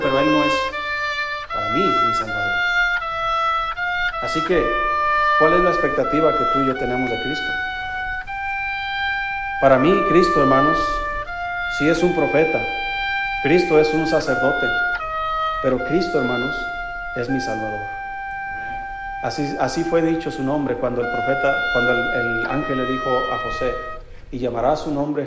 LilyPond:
\new Staff \with { instrumentName = "oboe" } { \time 4/4 \tempo 4 = 80 c''4 d''4 e''4 f''4 | e''4 f''8 e''8 d''2 | e''4 fis''2 g''4~ | g''4 d''2 f''4 |
g''2. f''4 | dis''4 f''2 g''4~ | g''1 | f''2 dis''2 | }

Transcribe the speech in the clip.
pero Él no es para mí mi Salvador. Así que, ¿cuál es la expectativa que tú y yo tenemos de Cristo? Para mí, Cristo, hermanos, sí es un profeta, Cristo es un sacerdote, pero Cristo, hermanos, es mi Salvador. Así, fue dicho su nombre cuando el profeta, cuando el, ángel le dijo a José, y llamará su nombre